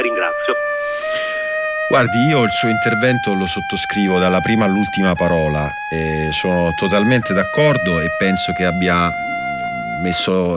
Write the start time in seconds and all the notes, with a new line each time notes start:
0.00 D5
1.00 D#5
2.05 F5
3.05 G5
5.15 G#5
7.22 D#5
8.22 F5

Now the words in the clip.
ringrazio. Guardi, io il suo intervento lo sottoscrivo dalla prima all'ultima parola, eh, sono totalmente d'accordo e penso che abbia messo